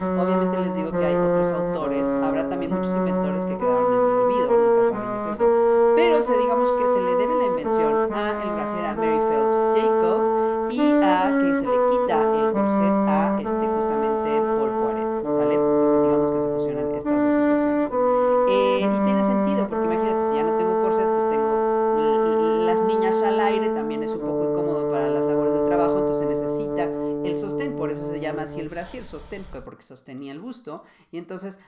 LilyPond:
\new Staff \with { instrumentName = "bassoon" } { \time 4/4 \tempo 4 = 67 fis4 f4 cis4 fis4 | b4 ais8 gis8 ais4 b4~ | b8 a8 gis4 a2 | d'8 cis'8 b8 a8 g4 a4~ |
a4 d2 d'4 | b4 g4 a2~ | a2. d4~ | d1 | }